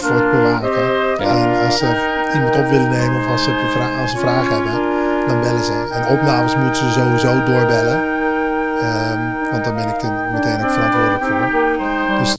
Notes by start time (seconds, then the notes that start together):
0.00 A#3 D4 F4 A#4
0.59 C4 G4 C5 D#5
1.18 D4 F4 A#4 F5
1.78 D#4 G5
2.38 D#3
2.96 G#3 C5 G#5
4.12 C#4 F4 C#5
4.70 D4 A#4
5.89 D#4 G5
7.09 D#3
9.39 D#4
9.73 F5
10.01 G5
10.31 D4
10.60 C4 D4 D5
10.90 B3
11.19 C4 D#4 G4
11.51 A#3
11.78 G#3 C5
12.07 G3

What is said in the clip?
fort bewaken. En als ze iemand op willen nemen of als ze, als ze vragen hebben, dan bellen ze. En opnames moeten ze sowieso doorbellen. Ehm, want dan ben ik er meteen ook verantwoordelijk voor. Dus